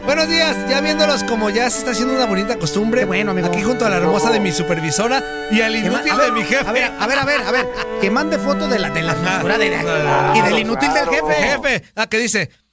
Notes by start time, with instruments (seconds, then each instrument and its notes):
0.00 cello G3, viola D4, violin B4 G5
1.70 cello A3, viola C#4, violin A4 E5
2.56 cello D3, viola D4, violin F#5
5.13 cello D4
6.85 cello C#4
7.26 cello B3, violin B4
7.74 cello A3
8.15 cello G3, violin E5
9.01 cello A3, viola C#4, violin A4
9.44 violin D5
9.86 cello D3, viola F#4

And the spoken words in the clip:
Buenos días, ya viéndolos como ya se está haciendo una bonita costumbre. Qué bueno, amigo. Aquí junto a la hermosa de mi supervisora y al inútil de mi jefe. A ver, a ver, a ver, a ver. Que mande foto de la, de la hermosura de, no. y del inútil Claro. del El jefe. jefe, ah, que dice